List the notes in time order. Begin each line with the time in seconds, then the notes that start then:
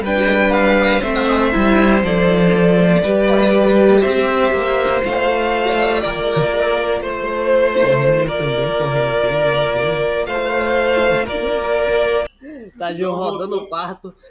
0.00 G3 D4 B4 G5
0.52 F5
1.01 A3 C4 C5 E5
1.51 G3 E4
2.02 F3 A4 D5
3.03 G3 G4 B4
4.00 C4 C5 E5
4.51 A#3
5.02 A3 F4 F5
6.00 A#3 A#4 D5
7.00 A3 C5
8.26 A#3 A#4 D5
10.26 A3 C5 F5
11.25 A#3 A#4 D5